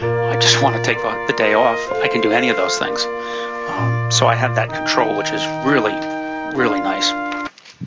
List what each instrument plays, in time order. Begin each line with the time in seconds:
0.00 tuba A#2, trombone A#3, horn F4, trumpet D5
0.93 tuba A#3, trombone F4, horn A#4
1.40 trumpet D#5
1.86 tuba A3, horn C5, trumpet F5
2.79 tuba A#3, horn A#4, trumpet D5
3.77 tuba A#2
4.66 tuba D#3, trombone D#4, trumpet G5
5.63 tuba D#4
6.56 tuba D4, trombone F4, trumpet F5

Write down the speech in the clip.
I just want to take the, the day off, I can do any of those things. Um, so I have that control, which is really, really nice.